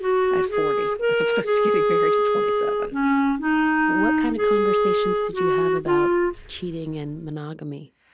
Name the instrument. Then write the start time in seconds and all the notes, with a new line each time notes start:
clarinet
0.00 F#4
0.48 G#4
0.99 A#4
1.44 G#4
2.90 C#4
3.39 D#4
4.35 G#4
5.32 F#4
5.84 F4